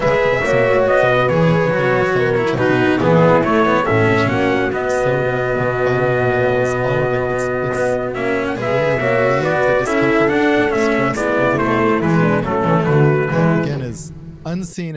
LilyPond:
<<
  \new Staff \with { instrumentName = "trumpet" } { \time 4/4 \tempo 4 = 140 e''2 dis''4 cis''4~ | cis''2 b'4 gis'4 | cis''4 e''4 fis''4 dis''4~ | dis''1~ |
dis''2. e''8. fis''16 | e''2 d''4 e''4 | fis''4 e''4 d''4 c''4 | b'4 a'4 b'2 | }
  \new Staff \with { instrumentName = "horn" } { \time 4/4 b'4 cis''4. b'4.~ | b'4 ais'4 fis'4 e'4~ | e'4 a'4 fis'2~ | fis'1~ |
fis'1 | b'4 cis''4 b'4 a'4~ | a'2 e'2~ | e'8 d'8 cis'4 fis'4 e'4 | }
  \new Staff \with { instrumentName = "cello" } { \time 4/4 gis'4 fis'2 gis'4 | fis'4. e'8 dis'4 b4 | a8 b8 cis'2 b4~ | b1~ |
b2. cis'4 | gis'4 fis'2 e'4 | d'4 cis'4 b4 a4 | gis4 a2 gis4 | }
  \new Staff \with { instrumentName = "double bass" } { \time 4/4 gis4 ais4 b4 e4 | fis2 b,4 e4 | a4 a,4 ais4 b4~ | b4 b,2.~ |
b,2 b4 ais4 | gis4 ais4 b4 cis'4 | d'4 a4 gis4 a4 | e4 fis8 e8 d4 e4 | }
>>